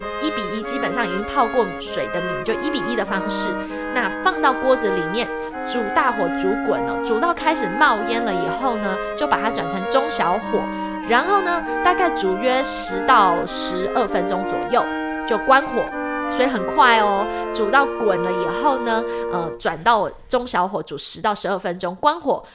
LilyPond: <<
  \new Staff \with { instrumentName = "flute" } { \time 4/4 \tempo 4 = 98 dis''4 f''2 dis''4 | cis''4 dis''4 b'4 ais'4~ | ais'4 fis''4 f''4. fis''8 | gis''4 f''4 dis''4 f''4~ |
f''4 ais''4 gis''4 g''4 | f''2 dis''4 f''4 | g''2~ g''8 f''8 dis''4 | f''8 dis''8 d''2. | }
  \new Staff \with { instrumentName = "oboe" } { \time 4/4 c''4 cis''8 c''8 cis''4 c''4 | gis'4 ais'4 gis'4 g'4~ | g'4 gis'2 ais'4 | gis'4. ais'8 c''4 cis''4~ |
cis''2 c''4 g'4 | c''4 gis'4 g'8 c''8 ais'4~ | ais'4. c''8 d''4 c''4~ | c''4 ais'2. | }
  \new Staff \with { instrumentName = "clarinet" } { \time 4/4 gis'2.~ gis'8 fis'8 | f'4 dis'2.~ | dis'2 cis'2 | dis'4 f'8 fis'8 gis'2 |
ais'4 dis'2.~ | dis'4 d'4 dis'8 gis'8 g'8 f'8 | dis'2 d'4 g'4 | f'1 | }
  \new Staff \with { instrumentName = "bassoon" } { \time 4/4 gis4 cis'4 cis4 gis4 | cis4 g4 gis4 dis4~ | dis4 c'4 cis'4 ais4 | c'4 cis'4 gis4 cis'4 |
ais8 gis8 g4 gis4 ais4 | gis4 ais4 c'4 d'4 | dis'2 b4 c'8 ais8 | a4 ais2. | }
>>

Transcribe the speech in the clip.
一比一，基本上已经泡过水的米，就一比一的方式。那放到锅子里面煮，大火煮滚了，煮到开始冒烟了以后呢，就把它转成中小火，然后呢，大概煮约十到十二分钟左右。就关火，所以很快哦。煮到滚了以后呢，呃，转到中小火煮十到十二分钟，关火。